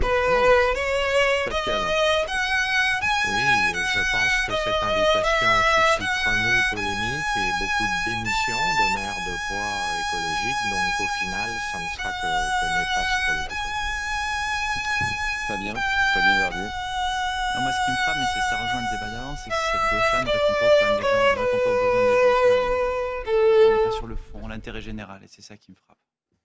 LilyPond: \new Staff \with { instrumentName = "violin" } { \time 4/4 \tempo 4 = 80 b'4 cis''4 dis''4 fis''4 | gis''4 fis''4 dis''4 e''4 | fis''4 gis''2 a''4 | gis''1 |
fis''2 gis''2~ | gis''4 g''4 fis''2~ | fis''2 e''4 d''4 | cis''8 b'2~ b'8 a'4 | }